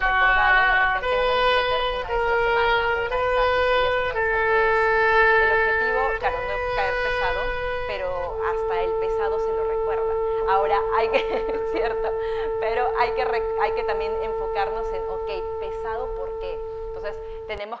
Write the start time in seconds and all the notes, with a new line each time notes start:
0.00 F#4
1.01 B4
2.08 A#4
3.10 B4
4.14 A4
6.21 B4
8.27 A4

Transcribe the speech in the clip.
recordado, de repente una newsletter una vez a la semana, una vez cada 15 días, una vez al mes. El objetivo, claro, no caer pesado, pero hasta el pesado se lo recuerda. Ok, Ahora, hay que, es cierto, pero hay que, hay que también enfocarnos en, ok, pesado, ¿por qué? Entonces, tenemos